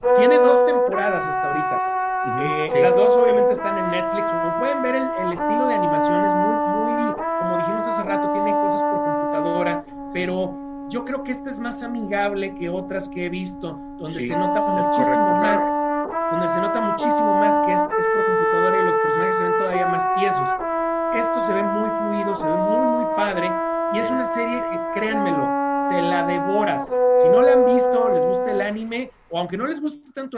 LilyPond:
\new Staff \with { instrumentName = "trombone" } { \time 4/4 \tempo 4 = 67 b4 fis'2 b4 | e'2 d'2 | e'4 d'2 cis'4~ | cis'1 |
d'2 e'4 d'4 | a'2 fis'4 e'4~ | e'4 dis'4 e'2 | cis'2 b2 | }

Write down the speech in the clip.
Tiene dos temporadas hasta ahorita. Eh, las dos obviamente están en Netflix. Como pueden ver, el, estilo de animación es muy, muy, como dijimos hace rato, tiene cosas por computadora, pero yo creo que esta es más amigable que otras que he visto, donde se nota muchísimo más, donde se nota muchísimo más que es, es por computadora y los personajes se ven todavía más tiesos. Esto se ve muy fluido, se ve muy, muy padre, y es una serie que, créanmelo, te la devoras. Si no la han visto, les gusta el anime, o aunque no les guste tanto